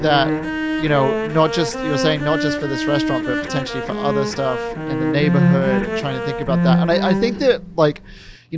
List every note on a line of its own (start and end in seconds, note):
0.00 0.43 D#3
0.43 0.87 D#4
0.88 1.30 A3
1.30 1.72 A#3
1.72 2.15 C4
2.19 2.61 D4
2.61 3.24 D#4
3.24 3.46 D4
3.47 3.66 C4
3.66 3.87 A#3
3.90 4.33 G#3
4.33 4.75 A#3
4.75 5.19 D#3
5.19 5.63 F3
5.63 5.84 G3
5.84 6.03 A3
6.03 6.46 A#3
6.47 6.90 F3
6.90 7.33 G3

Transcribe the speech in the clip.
that. You know, not just you're saying not just for this restaurant, but potentially for other stuff in the neighborhood, and trying to think about that. And I, I think that like, you